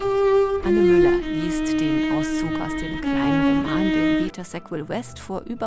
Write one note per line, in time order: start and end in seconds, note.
0.00 0.61 G4
0.64 1.21 F4
1.21 3.03 D#4
3.03 3.64 C#4
3.65 4.27 D#4